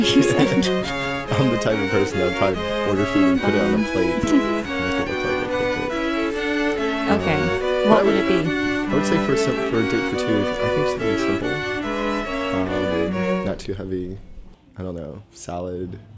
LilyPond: <<
  \new Staff \with { instrumentName = "violin" } { \time 4/4 \tempo 4 = 142 cis''4. dis''8 f''4 dis''4 | fis''4 f''4 dis''4 e''4 | fis''4 gis''4 e''4 fis''4 | g''4 fis''4 e''4 fis''4 |
e''4 fis''4 d''4 e''4 | fis''4 e''2 fis''4 | d''2 e''4 fis''4 | e''2 d''4 cis''4 | }
  \new Staff \with { instrumentName = "violin" } { \time 4/4 gis'4 ais'8 c''8 cis''4 c''4 | ais'4 gis'8 ais'8 c''4 cis''4 | b'2. cis''4 | fis'4 b'4. a'4.~ |
a'4 cis''4 b'4 a'8 g'8 | fis'4 b'4 a'8 g'8 fis'4~ | fis'4 b'4 a'8 g'8 fis'4 | b'4 cis''4 fis'8 gis'8 ais'4 | }
  \new Staff \with { instrumentName = "viola" } { \time 4/4 f'4 fis'4 gis'2 | cis'8 dis'8 f'8 fis'8 gis'2 | fis'4 e'2 cis'4 | d'2 e'4 d'4 |
cis'4 fis'2 e'4 | d'2 cis'2 | b4 fis'4 e'4 d'4~ | d'4 cis'4 d'8 e'8 fis'4 | }
  \new Staff \with { instrumentName = "cello" } { \time 4/4 cis'4 fis4 cis4 gis4 | ais8 c'8 cis'4 gis4 cis'4 | dis'4 e'4 gis4 ais4 | b2 cis'4 d'4 |
a4 ais4 b4 cis'4 | d'4 g4 a4 ais4 | b2 cis'4 d'4 | gis4 ais4 b4 fis4 | }
>>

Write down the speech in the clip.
You said. I'm the type of person that would probably order food and put it on a plate, and make it look like I cooked it. Okay. Um, what would would- it be? I would say for sim- for a date for two, I think something simple, um, not too heavy. I don't know, salad.